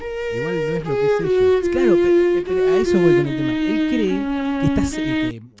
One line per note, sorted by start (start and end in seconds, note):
0.00 0.82 A#4
0.85 1.23 G#4
1.23 1.61 F#4
1.61 2.43 F4
2.46 2.85 F#4
2.85 3.24 F4
3.24 4.06 D#4
4.08 4.90 C#4
4.92 5.31 D#4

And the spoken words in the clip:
igual no es lo que es ella. Claro, pe- pe- pero a eso voy con el tema. Él cree que, está, que,